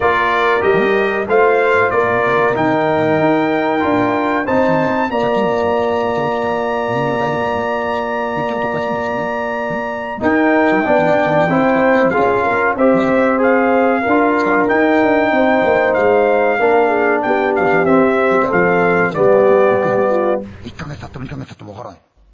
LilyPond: <<
  \new Staff \with { instrumentName = "trumpet" } { \time 4/4 \tempo 4 = 94 d''4 dis''4 f''4 d''4 | g''2. a''4 | ais''1~ | ais''1 |
g''2. f''4 | e''4 f''2 g''4~ | g''4 f''2 g''8 f''8 | e''4 f''4 d''2 | }
  \new Staff \with { instrumentName = "horn" } { \time 4/4 ais'2 c''4 ais'4~ | ais'2. c''4 | d''1~ | d''1 |
ais'4 d''4 c''4 gis'8 ais'8 | c''2 ais'2 | c''2 ais'8 gis'8 g'4~ | g'4 a'4 g'4. f'8 | }
  \new Staff \with { instrumentName = "trombone" } { \time 4/4 f'4 g'4 f'2 | dis'2 f'4 dis'4 | f'1~ | f'1 |
dis'4 d'4 e'4 f'4 | g'4 gis'4 f'4 dis'4~ | dis'2 d'2 | c'2 b2 | }
  \new Staff \with { instrumentName = "tuba" } { \time 4/4 ais4 g4 a4 ais4 | dis4 dis'4 d'4 c'4 | ais1~ | ais1 |
dis'4 b4 c'4 cis'4 | c'2 d'4 dis'8 d'8 | c'8 ais8 gis4 ais4 b4 | c'4 f4 g2 | }
>>